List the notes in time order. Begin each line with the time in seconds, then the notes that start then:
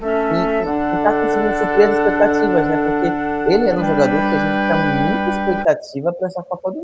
0.00 A3 C#4 A4 E5
0.63 D3 D4 F#5
3.76 G3 B4 G5